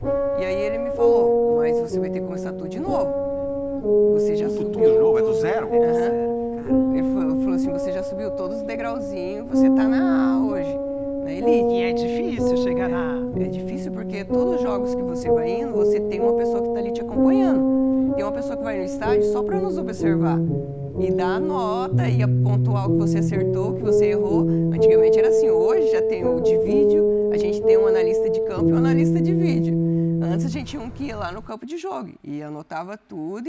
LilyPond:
\new Staff \with { instrumentName = "tuba" } { \time 4/4 \tempo 4 = 63 cis'4 ais4 fis4 cis'4 | gis4 a4 ais4 c'4 | cis'2 c'4 cis'4 | ais4 b4 fis4 b4 |
ais8 gis8 ais4 c'4 cis'4 | gis8 fis8 e8 cis8 fis4 b,4 | e8 fis8 gis8 e8 a4. b16 a16 | gis4 a4 e2 | }